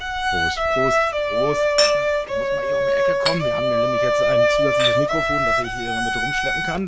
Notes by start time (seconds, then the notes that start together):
0.00 F#5
0.57 E5
1.12 D5
2.27 C#5
3.40 D5
5.07 E5
5.63 F#5